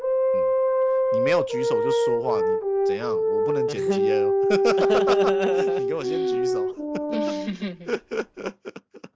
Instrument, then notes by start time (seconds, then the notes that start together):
horn
0.00 C5
1.49 A#4
2.24 A4
2.61 G4
2.99 A4
3.74 G4
5.98 F#4
6.77 D4